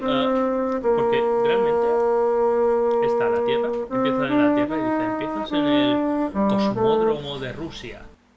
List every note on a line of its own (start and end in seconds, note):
0.00 0.81 C4
0.82 3.86 A#3
3.89 4.28 C4
4.28 4.67 D4
4.67 5.48 D#4
5.49 6.30 D4
6.34 6.74 G3
6.74 7.14 A3